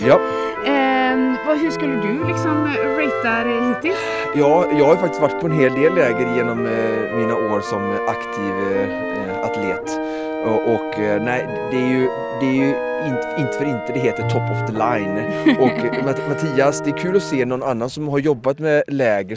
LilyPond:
<<
  \new Staff \with { instrumentName = "trumpet" } { \time 4/4 \tempo 4 = 110 a'4 b'4 c''4 b'4 | a'4 e''4 d''4 e''4 | f''2 e''4 f''4 | dis''2 d''2 |
dis''4 f''4 g''2~ | g''4 gis''4 ais''4 gis''4 | fis''4 f''2 dis''4~ | dis''4 ais'2. | }
  \new Staff \with { instrumentName = "horn" } { \time 4/4 e'2 a'4 gis'4 | e'4 c''4 b'4 a'4~ | a'4 g'2 a'4 | ais'4 c''4 ais'2~ |
ais'8 a'8 ais'2.~ | ais'4 b'4 cis''4 b'4 | ais'2~ ais'8 gis'8 g'4~ | g'1 | }
  \new Staff \with { instrumentName = "trombone" } { \time 4/4 c'4 e'2. | c'4 a'8 g'8 fis'4 e'4 | d'2 c'2 | g'4 f'2. |
dis'4 d'4 dis'2~ | dis'4. e'4. dis'4~ | dis'2 d'4 dis'4~ | dis'1 | }
  \new Staff \with { instrumentName = "tuba" } { \time 4/4 a4 gis4 a4 e4 | a,4 a4 b4 cis'4 | d'4 b4 c'4 f4 | g4 a4 ais2 |
c'4 ais4 dis'2 | dis4 gis4 ais4 b4 | ais8 gis8 ais4 ais,4 dis4~ | dis1 | }
>>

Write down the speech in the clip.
Ja. Eh, vad, hur skulle du liksom ratea det hittills? Ja, jag har faktiskt varit på en hel del läger genom eh, mina år som aktiv eh, atlet. Och, och eh, nej, det är ju, det är ju inte, inte för inte det heter Top of the Line. Och eh, Mattias, det är kul att se någon annan som har jobbat med läger